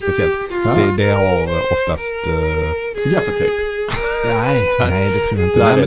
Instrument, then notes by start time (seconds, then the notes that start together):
violin
0.00 G4
0.49 F4
0.98 A#4
1.45 C5
1.96 A#4
2.94 G#4
3.94 A#4
4.41 B4
4.86 A#4
5.36 G#4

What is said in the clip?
speciellt. Det, det har oftast eh, Gaffatejp. Nej, nej det tror jag inte. Nej, Nej, men